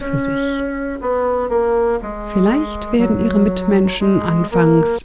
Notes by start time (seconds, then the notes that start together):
0.00 C#4
1.00 B3
1.49 A#3
2.02 G#3
2.97 F#3
3.99 G#3
4.50 A#3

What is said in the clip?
für sich. Vielleicht werden Ihre Mitmenschen anfangs